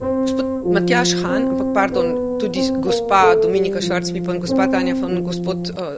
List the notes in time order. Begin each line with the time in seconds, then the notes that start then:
0.00 C4
0.64 F3
1.27 C4
1.92 B3
2.55 C4
2.86 A#3
3.20 A3
3.52 G3
3.81 F3
4.48 C4
5.09 F3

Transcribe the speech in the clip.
gospod Matjaš Han, ampak pardon, tudi gospa Dominika Švarc-Pipan, gospa Tanja Fon, gospod uh, uh,